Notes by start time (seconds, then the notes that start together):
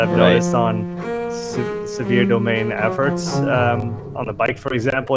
0.00 F3
1.03 A#3
1.55 G#3
2.03 G3
2.53 G#3
2.80 F#3
3.03 F3
3.30 C#3
3.54 G#2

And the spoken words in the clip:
I've Right. noticed on se- severe domain efforts um, on the bike, for example.